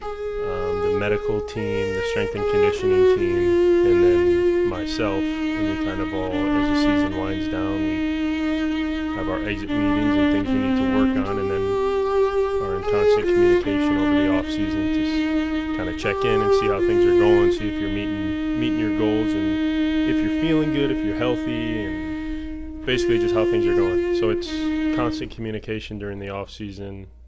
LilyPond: \new Staff \with { instrumentName = "viola" } { \time 4/4 \tempo 4 = 76 gis'2 ais'4 gis'8 fis'8 | f'2 dis'2 | d'4 dis'2.~ | dis'16 d'4 c'4 g'4.~ g'16~ |
g'16 gis'8 f'8 d'4 dis'4.~ dis'16~ | dis'16 g'4 f'4 dis'4.~ dis'16~ | dis'1~ | dis'4 f'2 dis'4 | }